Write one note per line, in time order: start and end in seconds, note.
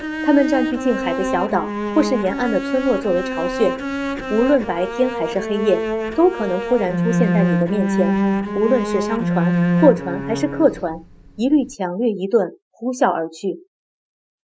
0.00 0.74 D#4
0.74 1.50 C4
1.50 2.27 G#3
2.27 3.03 C#4
3.03 3.79 C4
3.79 4.17 C#4
4.19 4.58 C4
4.62 5.36 A#3
5.36 6.12 A3
6.12 6.88 A#3
6.88 7.65 F3
7.69 8.43 G3
8.43 9.20 G#3
9.20 9.96 F3
9.97 10.74 C#3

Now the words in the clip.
他们占据近海的小岛或是沿岸的村落作为巢穴，无论白天还是黑夜，都可能突然出现在你的面前。无论是商船、货船还是客船，一律抢掠一顿，呼啸而去。